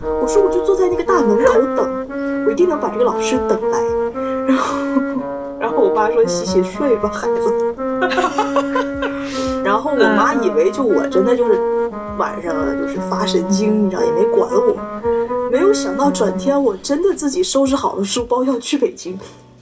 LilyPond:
\new Staff \with { instrumentName = "bassoon" } { \time 4/4 \tempo 4 = 116 dis2 ais4 c'4 | cis'4 gis4 a4 ais4 | c'4 cis'4 cis4 dis4 | f8 fis8 gis4 ais4 c'4 |
cis'2 c'4 cis'4 | gis4 cis'8 c'8 ais4 gis4 | cis'4 fis2 ais4 | b8 gis8 ais8 b8 cis'4 fis4 | }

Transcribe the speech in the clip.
我说我就坐在那个大门口等，我一定能把这个老师等来。然后，然后我妈说洗洗睡吧，孩子。然后我妈以为就我真的就是晚上就是发神经，你知道也没管我，没有想到转天我真的自己收拾好了书包要去北京，